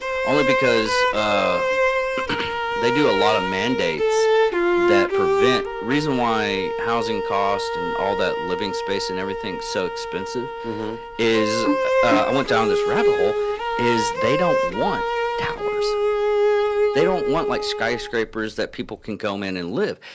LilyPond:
\new Staff \with { instrumentName = "violin" } { \time 4/4 \tempo 4 = 106 c''4. b'8 c''2 | ais'2. a'4 | f'4 g'4 ais'2~ | ais'1~ |
ais'1 | c''2 gis'2 | ais'4 c''4 ais'4. gis'8~ | gis'1 | }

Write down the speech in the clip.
only because uh, they do a lot of mandates that prevent. Reason why housing cost and all that living space and everything so expensive is uh, I went down this rabbit hole. Is they don't want towers. They don't want like skyscrapers that people can come in and live.